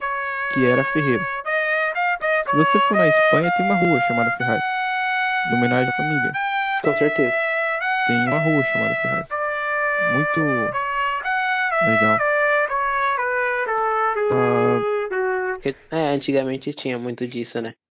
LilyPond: \new Staff \with { instrumentName = "trumpet" } { \time 4/4 \tempo 4 = 123 cis''2. dis''4 | f''8 dis''8 cis''4 dis''4 f''4~ | f''4 fis''2.~ | fis''4 g''4 e''2 |
fis''4 e''2 d''4~ | d''2 cis''4 fis''4 | e''4 d''4 cis''4 b'4 | a'4 gis'2 fis'4 | }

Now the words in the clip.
que era ferreiro. Se você for na Espanha, tem uma rua chamada Ferraz, em homenagem à família. Com certeza. Tem uma rua chamada Ferraz. É muito legal. Uh... É, antigamente tinha muito disso, né?